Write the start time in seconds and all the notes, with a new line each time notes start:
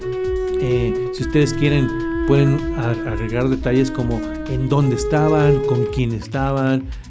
0.00 F#4
1.19 E4
3.61 D#4
4.79 G#4